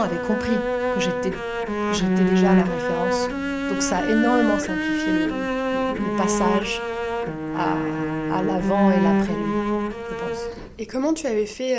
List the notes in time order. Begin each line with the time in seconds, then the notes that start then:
0.00 B3
1.34 A#3
1.67 G#3
2.00 F#3
2.66 B3
3.30 C#4
3.97 D4
4.66 D#4
5.29 C4
5.98 G#3
6.62 A#3
7.27 D#3
8.60 G3
9.26 G#3
9.91 A#3